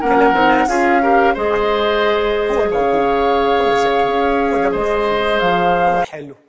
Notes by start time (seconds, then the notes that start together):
0.00 A#3 C#4 A#4 F#5
0.33 C4 D#4
0.67 C#4 F4 G#4 F5
1.01 G4 A#4
1.33 G#3 G#4 C5 D#5
2.70 C#3 C#5 F5
4.07 C#4
4.71 G#3 C5 D#5
5.39 F3 F5